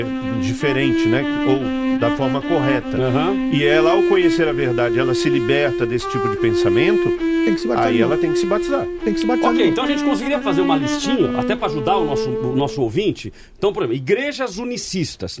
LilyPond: \new Staff \with { instrumentName = "viola" } { \time 4/4 \tempo 4 = 150 c'4. d'8 e'4 d'4 | c'4 d'8 c'8 d'4 c'4~ | c'4 f'4. e'8 f'4~ | f'2. g'4 |
f'2 e'4 f'4~ | f'2~ f'8 e'4.~ | e'8 d'4 cis'16 b16 cis'4 d'8 cis'8 | b4 a2. | }